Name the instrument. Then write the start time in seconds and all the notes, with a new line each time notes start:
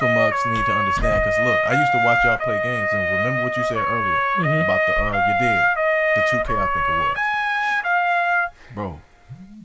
trumpet
0.00 D#5
0.31 C#5
1.01 D#5
1.70 F5
2.39 D#5
3.74 C#5
4.42 D#5
5.12 F5
5.76 D#5
6.47 C#5
7.15 G#5
7.83 F5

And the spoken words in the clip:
what mugs need to understand. Cause look, I used to watch y'all play games, and remember what you said earlier about the uh you dig, the 2K I think it was, bro.